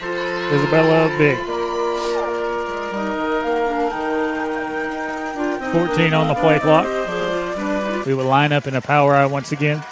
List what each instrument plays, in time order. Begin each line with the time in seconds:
0.00 bassoon F3, clarinet F4, oboe A4, flute C5
1.45 bassoon A#3, oboe A#4, flute D5
2.68 bassoon G#3
2.90 bassoon G3, clarinet D#4, flute D#5
3.16 bassoon D#3
3.42 bassoon A#3, flute F5
3.65 clarinet D4
3.89 bassoon D#3, clarinet D#4, flute G5
4.88 bassoon D#4
5.34 bassoon D4, clarinet F4
5.58 bassoon C4, clarinet D#4, oboe D#5
5.85 bassoon A#3, clarinet D4
6.08 bassoon A3, clarinet C4, flute F5
6.33 bassoon B3, clarinet D4, oboe D5
6.59 bassoon C4, clarinet D#4, flute D#5
6.82 clarinet G4, oboe C5
7.06 bassoon F3, clarinet G#4, flute D5
7.30 clarinet F4
7.55 bassoon G3, clarinet D4, oboe B4
7.83 clarinet D#4
7.91 clarinet F4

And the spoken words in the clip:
Isabella big. 14 on the play clock. We will line up in a power I once again.